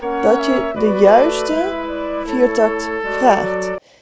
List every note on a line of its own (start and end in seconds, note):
0.00 0.73 A#3
0.00 0.74 C#4
0.00 0.74 C#5
0.00 0.38 F#5
0.38 0.75 E5
0.73 1.11 B3
0.73 1.50 F#4
0.73 2.26 B4
0.73 1.47 D5
1.12 1.50 A3
1.47 2.25 G#3
1.47 3.03 E4
1.47 1.85 E5
1.87 2.25 D5
2.25 3.00 A3
2.25 3.78 A4
2.25 3.02 C#5
3.03 3.40 G#3
3.03 3.78 F#4
3.03 3.78 D5
3.40 3.78 F#3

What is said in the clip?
dat je de juiste viertakt vraagt.